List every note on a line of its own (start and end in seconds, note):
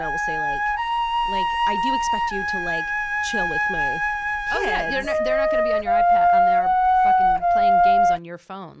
0.00 0.76 G#5
0.76 2.30 A#5
2.30 5.02 G#5
5.03 5.81 D#5
5.84 6.60 F5
6.60 7.38 F#5
7.40 8.17 F5